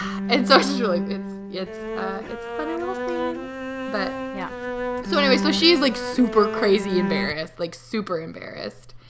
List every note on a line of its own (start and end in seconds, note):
0.00 1.65 G3
1.65 2.21 A3
2.27 2.80 A#3
2.80 3.35 B3
3.35 4.47 C4
4.48 5.04 B3
5.04 5.60 G3
5.62 5.88 C4
5.88 6.16 B3
6.16 6.72 A3
6.74 7.30 G3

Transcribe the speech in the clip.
And so it's just really it's it's uh it's a funny little scene, but yeah. so anyway, so she's like super crazy embarrassed, like super embarrassed.